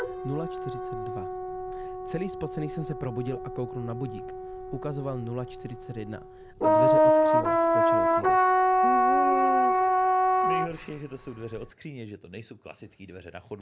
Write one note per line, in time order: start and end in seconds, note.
0.00 6.58 F#4
6.62 7.43 D#4
7.43 8.23 E4
8.23 10.70 F#4